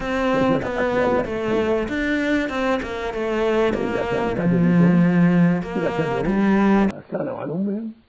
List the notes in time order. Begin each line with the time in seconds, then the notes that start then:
0.00 C4
0.62 B3
1.25 A3
1.88 D4
2.49 C4
2.82 A#3
3.13 A3
3.73 A#3
4.38 F3
5.62 A#3
6.26 G3